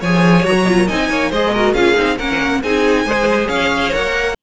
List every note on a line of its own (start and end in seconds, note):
0.00 0.45 F3
0.00 0.43 G#4
0.00 0.86 C#5
0.00 0.45 G#5
0.43 0.89 F#3
0.43 0.65 F#4
0.43 0.88 A#5
0.68 0.88 F4
0.86 1.09 C4
0.86 1.31 D#4
0.86 1.08 D#5
0.86 1.31 G#5
1.09 1.31 A#3
1.09 1.29 C#5
1.29 1.74 G#3
1.29 1.55 G#4
1.29 1.51 C5
1.29 1.74 D#5
1.53 1.75 F#4
1.53 1.73 A#4
1.73 1.95 C#4
1.73 1.95 F4
1.73 2.16 G#4
1.73 2.17 F5
1.95 2.18 C4
1.95 2.17 D#4
2.17 2.63 A#3
2.17 2.62 C#4
2.17 2.61 A#4
2.17 2.62 F#5
2.63 3.05 C4
2.63 3.07 D#4
2.63 3.05 G#4
2.63 3.48 G#5
3.05 3.48 G#3
3.05 3.92 G#4
3.05 3.48 C5
3.48 3.91 C#4
3.48 4.35 C#5
3.48 3.92 F5
3.92 4.35 A#3
3.92 4.35 A#4
3.92 4.35 F#5